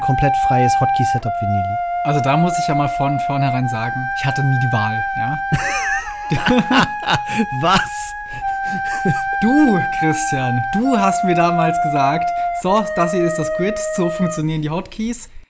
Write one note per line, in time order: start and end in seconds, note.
0.00 1.20 G5
1.21 3.61 F5
3.61 6.01 G5
6.04 8.41 G#5
8.41 10.81 G5
10.83 12.63 F5
12.64 14.44 D#5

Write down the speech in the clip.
komplett freies Hotkey-Setup wie Nili? Also da muss ich ja mal von vornherein sagen, ich hatte nie die Wahl, ja. Was? Du, Christian, du hast mir damals gesagt, so, das hier ist das Grid, so funktionieren die Hotkeys